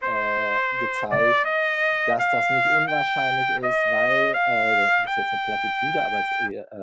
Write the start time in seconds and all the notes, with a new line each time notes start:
0.01 C5
1.10 D5
1.45 D#5
2.19 F5
2.87 G5
3.62 D#5
4.33 F5
5.06 G5